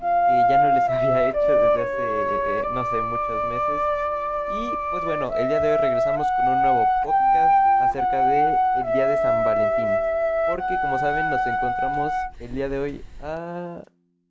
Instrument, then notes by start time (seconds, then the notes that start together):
flute
0.00 F5
0.87 E5
1.33 D5
1.76 C#5
2.62 D5
5.28 E5
6.16 F#5
7.05 G5
7.95 F#5
8.82 E5
10.56 F#5